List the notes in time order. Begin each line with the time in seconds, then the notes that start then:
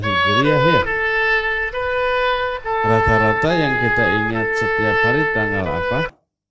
0.02 C#5
0.43 B4
0.85 A4
1.72 B4
2.64 A4
3.48 G#4
4.33 A4
5.64 B4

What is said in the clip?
hijriah ya. Rata-rata yang kita ingat setiap hari tanggal apa?